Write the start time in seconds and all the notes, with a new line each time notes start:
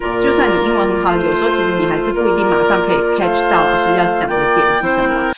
0.00 A#2 F4 A#4 D5
0.53 A#3
1.06 A3 C5
2.14 A#3 A#4 D5
3.19 A3 C5 F5
4.27 A#3 D5 G5
4.79 C4 E4 C5
5.08 A#4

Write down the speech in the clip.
就算你英文很好，有时候其实你还是不一定马上可以 catch 到老师要讲的点是什么。